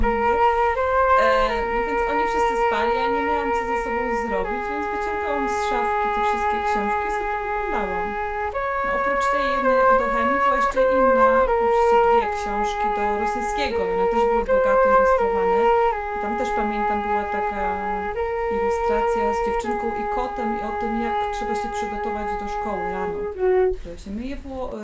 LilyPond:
\new Staff \with { instrumentName = "flute" } { \time 4/4 \tempo 4 = 81 ais'4 c''4 ais'2~ | ais'2 gis'2~ | gis'2.~ gis'8 cis''8~ | cis''4 c''8 cis''4 c''4 ais'8~ |
ais'8 gis'2 ais'4 c''8~ | c''8 ais'4 gis'2~ gis'8~ | gis'8 ais'2 gis'4.~ | gis'2.~ gis'8 fis'8 | }